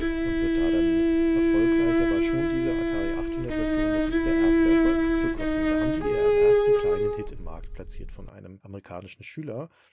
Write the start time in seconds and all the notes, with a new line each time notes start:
0.00 E4
3.49 D#4
4.11 E4
5.37 D#4
6.00 G#4